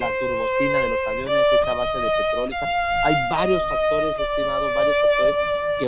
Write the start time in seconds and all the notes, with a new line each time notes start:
0.00 C5
1.26 D5
1.64 D#5
2.51 F5
3.34 D#5
4.17 D5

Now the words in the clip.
la turbocina de los aviones hecha a base de petróleo, o sea, hay varios factores, estimados, varios factores que